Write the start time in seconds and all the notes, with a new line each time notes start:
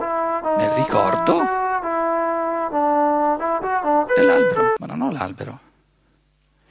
0.00 E4
0.43 D#4
0.91 E4
1.38 F#4
1.82 E4
2.71 D4
3.39 E4
3.62 F#4
3.83 D4
4.08 B4
4.55 A4